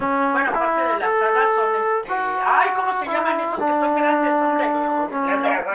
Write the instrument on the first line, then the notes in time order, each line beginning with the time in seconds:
trombone
0.00 C#4
0.53 E4
1.01 A4
2.08 F#4
3.07 E4
3.59 D4
5.10 C#4